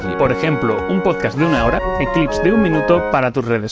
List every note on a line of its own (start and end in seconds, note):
0.00 1.36 F#3
0.00 1.37 C#4
0.00 1.35 A#4
0.00 1.34 F#5
1.36 1.81 C#3
1.36 1.81 F4
1.36 2.70 C#5
1.36 1.78 G#5
1.78 2.27 F#3
1.78 2.03 F#4
1.78 2.23 A#5
2.05 2.26 F4
2.26 3.15 G#3
2.26 2.48 D#4
2.26 2.93 G#5
2.48 2.70 C#4
2.70 3.15 D#4
2.70 3.15 C5
2.94 3.15 F#5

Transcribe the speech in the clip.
por ejemplo, un podcast de una hora, en clips de un minuto para tus redes